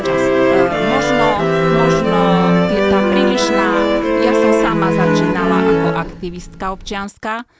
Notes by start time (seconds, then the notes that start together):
0.00 C3 E4 G4 C5
0.68 D3 A3 D5 F5
1.01 B3
1.36 E3 C4 G4 E5
2.03 F3 A4 D5
2.69 G3 B3 G4
3.00 F4
3.34 G#3 E4 E5
3.72 D5
4.01 A3 C5
4.67 E3 G#3 B4
5.03 D4
5.35 F#3 A3 C#4 A4
5.69 E3 C#4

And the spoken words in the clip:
časti. Možno možno tá prílišná ja som sama začínala ako aktivistka občianská